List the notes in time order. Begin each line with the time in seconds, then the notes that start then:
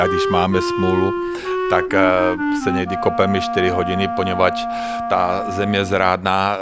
0.00 G4
0.49 F4
1.41 F#4
1.89 D4
2.13 D#4
2.36 D4
2.60 C4
2.84 A#3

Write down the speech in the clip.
a když máme smůlu, tak eh, se někdy kopeme 4 hodiny, poněvadž ta země zrádná,